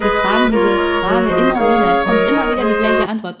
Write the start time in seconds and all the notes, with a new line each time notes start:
0.00 G#3 G#4 B4 D#5
0.24 F#4
0.51 A#3 F4 A#4 C#5
0.76 G#3
1.04 F#3 F#4
1.28 F3 C5 D#5
1.54 D#3 G#4 C#5 F5
1.77 C#3
2.04 F#3 A#4 D#5
2.32 D#3
2.55 G#3 G#4 C5
2.82 F#4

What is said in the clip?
Sie fragen diese Frage immer wieder. Es kommt immer wieder die gleiche Antwort.